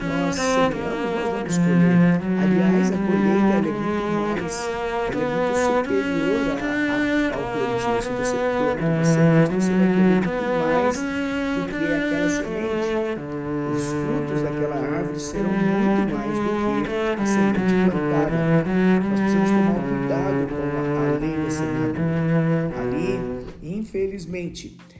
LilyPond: \new Staff \with { instrumentName = "cello" } { \time 4/4 \tempo 4 = 82 cis'8 c'8 ais4 f4 fis4 | g4 gis4 ais4 b4 | cis'4 d'4 ais4 b4 | e4 fis4 b4 cis'4 |
d'4 a4 d2~ | d4 g4 gis4 a8 g8 | fis8 d8 e8 fis8 g4 cis4 | d4 dis4 e4 b,4 | }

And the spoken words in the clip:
nós semeamos, nós vamos colher. Aliás, a colheita ela é muito mais ela é muito superior a, a, ao plantio. Se você planta uma semente, você vai colher muito mais do que aquela semente. Os frutos daquela árvore serão muito mais do que a semente plantada. Nós precisamos tomar o cuidado com a, a lei da semeadura. Ali, infelizmente,